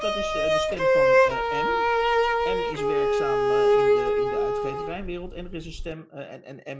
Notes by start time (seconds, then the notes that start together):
0.00 D#5
0.78 C5
1.30 A#4
2.75 G#4